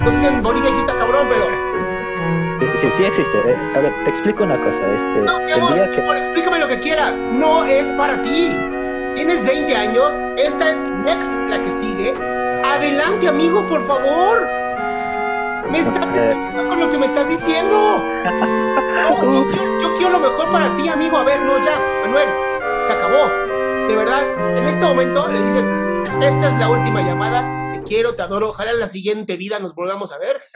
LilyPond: <<
  \new Staff \with { instrumentName = "trumpet" } { \time 4/4 \tempo 4 = 69 b'8 cis''8 d''4 cis''4 dis''8 cis''8 | b'4 cis''4 dis''2 | fis''4. e''8 dis''2 | cis''2 dis''4 cis''4 |
dis''4 f''4 fis''2 | g''4 a''4 ais''2 | gis''4 g''4 f''4 dis''8 d''8 | dis''4 d''4 c''2 | }
  \new Staff \with { instrumentName = "flute" } { \time 4/4 fis'8 ais'8 b'4 ais'2 | gis'4 fis'2.~ | fis'1~ | fis'1~ |
fis'4 gis'4 ais'4 b'4 | cis''4 c''4 ais'8 c''8 d''4 | c''2 d''4 c''4~ | c''4 b'4 g'2 | }
  \new Staff \with { instrumentName = "clarinet" } { \time 4/4 d'8 e'8 fis'2 g'4 | dis'8 e'8 dis'8 cis'8 b2 | cis'2. b4 | cis'2 b4 fis4 |
b2 cis'4 d'4 | e'4 fis'4 g'4. f'8 | dis'8 f'8 g'4 gis'8 g'4. | gis'8 f'8 d'8 dis'16 f'16 dis'2 | }
  \new Staff \with { instrumentName = "double bass" } { \time 4/4 d'8 cis'8 b4 fis8 e8 dis4 | gis4 ais4 b2 | ais2 b2~ | b4 ais4 b4 ais4 |
b4 gis4 fis4 b4 | ais4 a4 g8 a8 b8 g8 | c'8 d'8 dis'4 b4 c'4 | f4 g4 c2 | }
>>